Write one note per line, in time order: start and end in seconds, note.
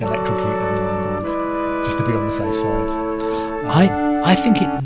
0.00 1.21 F#3
0.00 1.20 F#4
0.00 1.20 A4
0.00 2.42 D5
1.20 2.42 G#3
1.20 3.60 E4
1.20 2.42 B4
2.42 3.60 A3
2.42 4.80 A4
2.42 3.62 C#5
3.60 4.20 D4
3.60 4.80 D4
3.60 4.80 F#5
4.22 4.80 C#4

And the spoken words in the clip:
electrocute everyone on board, just to be on the safe side. I, I think it,